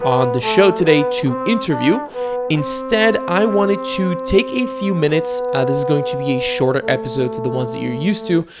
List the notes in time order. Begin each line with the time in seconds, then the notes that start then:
0.00 B3
0.41 A3
0.83 B3
1.28 C4
1.68 D4
2.11 B3
2.54 C4
5.09 B3
6.77 A3